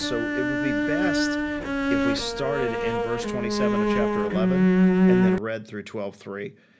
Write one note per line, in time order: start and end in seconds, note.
0.00 1.61 D4
1.64 2.17 C#4
2.17 3.22 A#3
3.22 4.30 G#3
4.32 5.38 F#3